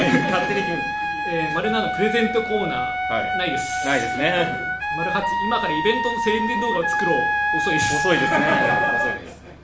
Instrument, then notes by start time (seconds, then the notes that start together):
trumpet
0.00 G#5
1.63 F#5
4.80 G#5
5.21 A#5
6.81 G#5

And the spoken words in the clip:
勝手に決める えー、丸7プレゼントコーナー、はい。ないです。ないですね。丸8今からイベントの宣伝動画を作ろう。遅いです。遅いですね。遅いです。